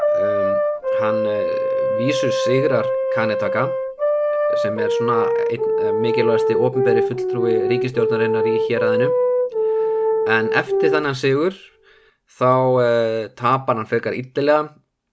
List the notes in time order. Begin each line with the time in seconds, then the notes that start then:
0.00 D5
0.82 C5
3.98 D5
4.76 A#4
5.57 A4
6.72 G4
7.12 F#4
7.93 A4
8.73 B4
9.51 A4
10.67 G4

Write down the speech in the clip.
Um, hann vísus sigrar Kanetaka sem er svona eh, mikilvægasti ofinberi fulltrúi ríkistjórnarinnar í héræðinu en eftir þannan sigur þá uh, tapar hann frekar yllilega